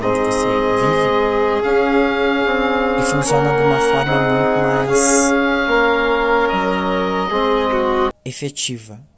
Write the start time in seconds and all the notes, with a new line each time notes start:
0.00 G#2 C4 G#4 D#5
0.80 G#3
1.62 C#4 F5
2.45 C4
3.25 A#3 A#4 F#5
4.04 C4 D#4 G#4
4.87 C#4 F5
5.67 A#3 A#4
6.48 F#3 D#5
7.29 G#3 C4 G#4
7.71 F#4